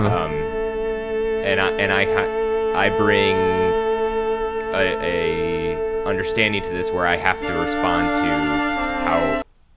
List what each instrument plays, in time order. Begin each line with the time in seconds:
0.00 cello A3, viola C#4, violin A4 E5
7.41 viola D4, cello D4, violin F5
8.75 cello C4
9.09 violin E5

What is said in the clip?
um, and I, and I, I bring a, a understanding to this where I have to respond to how